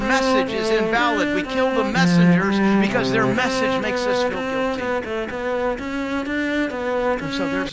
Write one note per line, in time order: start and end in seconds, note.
0.00 0.47 C4
0.47 0.95 A3
0.97 1.44 D4
1.44 1.92 C4
1.94 2.40 F3
2.40 2.88 G3
2.88 3.35 C3
3.35 3.83 C4
3.83 4.31 B3
4.33 4.78 C4
4.78 5.02 B3
5.04 5.28 A3
5.30 5.78 B3
5.78 6.26 C#4
6.26 6.70 D4
6.70 7.18 B3
7.19 7.67 C#4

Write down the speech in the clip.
message is invalid. We kill the messengers because their message makes us feel guilty. And so there's